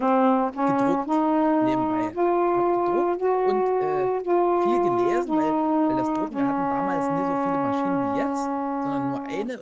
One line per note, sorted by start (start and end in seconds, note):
0.00 0.51 C4
0.53 1.05 C#4
1.05 2.11 D#4
2.11 3.16 F4
3.16 4.22 F#4
4.22 5.24 F4
5.24 6.29 D#4
6.29 9.44 C#4